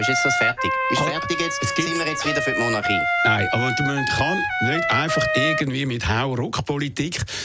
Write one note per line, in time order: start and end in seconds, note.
0.00 0.56 F5
0.57 1.13 C5
1.13 2.24 C#5
2.24 2.80 D#5
2.82 3.37 F5
3.37 3.93 F#5
3.95 4.49 G#5
4.49 4.74 F#5
4.74 5.02 E5
5.07 5.61 D#5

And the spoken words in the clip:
Ist jetzt das fertig? Ist Ah, fertig jetzt? gibt- Sind wir jetzt wieder für die Monarchie? Nein, aber man kann nicht einfach irgendwie mit Hau-Ruck-Politik